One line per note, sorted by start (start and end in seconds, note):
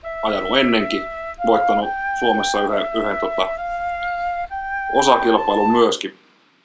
0.02 1.37 E5
1.37 1.82 F5
1.82 2.68 G5
2.68 3.57 E5
3.57 4.47 F5
4.49 5.36 G5
5.36 5.81 A5